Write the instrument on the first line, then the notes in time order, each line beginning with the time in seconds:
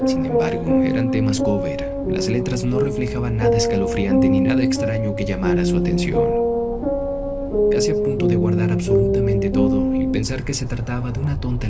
tuba
0.00 C4
0.29 A#3
0.67 C4
1.37 C#4
2.04 F#3
2.71 G#3
3.40 A#3
4.08 C4
4.74 C#4
5.42 F3
6.13 A#3
6.82 C#4
7.51 G#3
8.17 F3
8.86 G3
9.52 C4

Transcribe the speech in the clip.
Sin embargo, eran temas cover. Las letras no reflejaban nada escalofriante ni nada extraño que llamara su atención casi a punto de guardar absolutamente todo y pensar que se trataba de una tonta